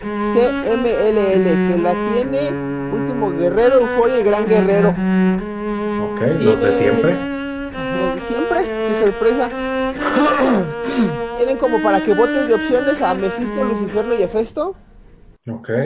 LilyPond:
\new Staff \with { instrumentName = "cello" } { \time 4/4 \tempo 4 = 134 gis4 cis'8 c'8 ais8 gis8 fis4 | gis4 cis2. | cis'8 b8 ais8 gis8 fis8 f8 fis4 | gis2 cis'2~ |
cis'4~ cis'16 c'4 ais4 a8.~ | a16 ais4 c'4 d'4 ais8.~ | ais2 dis'4 d'4 | dis'8 d'8 c'8 ais8 gis4 ais4 | }